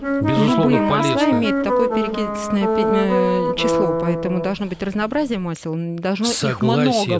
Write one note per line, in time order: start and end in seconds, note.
0.00 0.23 C#4
0.23 0.46 D#4
0.46 0.70 E4
0.71 0.94 D#4
0.97 1.18 E4
1.18 1.41 D#4
1.41 1.65 C#4
1.66 1.89 B3
1.89 2.11 A3
2.11 2.58 G#3
2.59 3.07 A3
3.07 3.54 B3
3.56 4.51 E3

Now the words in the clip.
Безусловно, Любые полезно. масла имеют такое перекисное э, число, поэтому должно быть разнообразие масел, должно согласен, их много